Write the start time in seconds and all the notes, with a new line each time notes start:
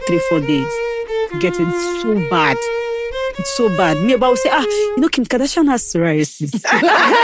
0.00 C5
0.41 A#4
1.08 A4
1.29 F4
2.15 A#4
3.11 C5
3.34 C#5
4.21 C5
4.60 G#4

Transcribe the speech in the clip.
three, four days to get it. So bad. It's so bad. Me about will say, ah, you know, Kim Kardashian has psoriasis.